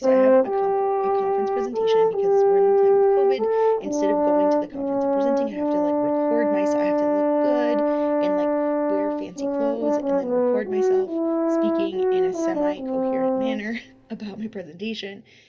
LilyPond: \new Staff \with { instrumentName = "horn" } { \time 4/4 \tempo 4 = 141 c'4 g'2. | a'4 g'2. | a'4 d'2 cis'4~ | cis'4 d'2.~ |
d'1~ | d'2 cis'4 d'8 cis'8 | b4 fis'4 e'2 | fis'4 e'8 d'8 c'2 | }